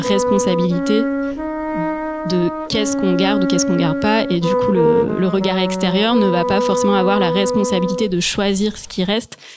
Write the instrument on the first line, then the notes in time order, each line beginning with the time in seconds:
bassoon
0.00 B3
0.67 C#4
1.35 D#4
2.70 C#4
4.41 B3
4.73 A#3
5.06 G#3
5.38 F#3
6.07 B3